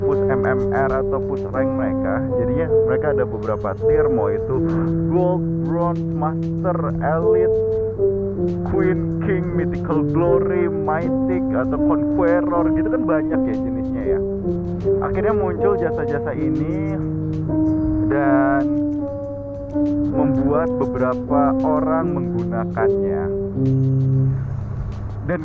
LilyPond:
\new Staff \with { instrumentName = "tuba" } { \time 4/4 \tempo 4 = 79 g2 c'4 b8 a8 | gis4 a4 e2~ | e4. a4 g8 f8 e8~ | e8 f8 d8 g4 c'4 d'8~ |
d'8 dis'4 c'4 g8 f8 g8 | gis8 ais4 dis4. dis'4 | d'4 cis'4 d'8 c'8 b4 | c'4 f4 g4 c4 | }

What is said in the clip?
push MMR atau push rank mereka. Jadinya mereka ada beberapa tier mau itu gold, bronze, master, elite Queen, King, Mythical Glory, Mythic atau Conqueror gitu kan banyak ya jenisnya ya. Akhirnya muncul jasa-jasa ini dan membuat beberapa orang menggunakannya dan